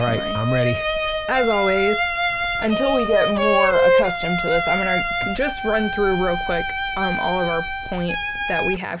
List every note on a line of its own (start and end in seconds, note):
0.00 1.33 D#5
1.33 2.68 F5
2.70 3.36 D#5
3.36 3.70 C#5
3.70 4.04 C5
4.04 5.38 F5
5.39 8.07 G5
8.07 8.75 G#5